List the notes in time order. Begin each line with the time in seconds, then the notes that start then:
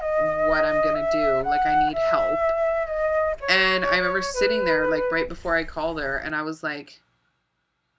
0.00 D#5
0.94 E5
1.42 F#5
1.92 E5
2.86 D#5
3.40 C#5
4.34 B4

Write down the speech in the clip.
what I'm gonna do. Like, I need help. And I remember sitting there like right before I called her and I was like,